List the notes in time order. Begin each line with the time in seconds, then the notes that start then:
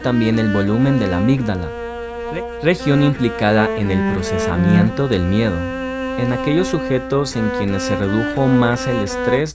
0.00 D#4
0.34 D4
0.67 C4
1.39 A#3
2.79 C4
3.16 A#3
3.46 A3
3.84 G3
4.19 A3
4.53 F3
4.87 C4
7.33 B3
7.69 C4
8.04 D4
8.37 B3
8.74 C4
9.07 B3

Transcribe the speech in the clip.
también el volumen de la amígdala, región implicada en el procesamiento del miedo en aquellos sujetos en quienes se redujo más el estrés